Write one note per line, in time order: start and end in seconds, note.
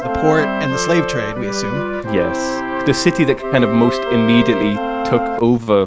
0.00 0.35 A3
0.00 0.70 C4
0.00 1.34 C5
0.00 0.33 F5
0.33 0.67 G3
0.33 0.67 E5
0.67 1.35 F3
0.67 1.37 A4
0.67 2.03 D5
1.34 2.02 G3
1.34 1.71 G4
1.34 2.02 B4
1.71 2.04 F4
2.03 3.39 C3
2.03 3.38 E4
2.03 3.37 G4
2.03 3.38 C5
3.37 4.04 C4
3.37 4.71 G4
3.37 5.39 C5
3.37 4.73 E5
4.04 4.72 A#3
4.71 5.39 A3
4.71 5.38 C4
4.71 5.39 F5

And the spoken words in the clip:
the port and the slave trade, we assume. Yes. The city that kind of most immediately took over